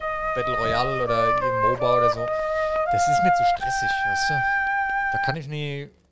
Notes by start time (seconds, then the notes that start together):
0.00 D#5
1.06 D5
1.40 C5
1.78 D5
2.15 D#5
2.86 F5
3.59 G5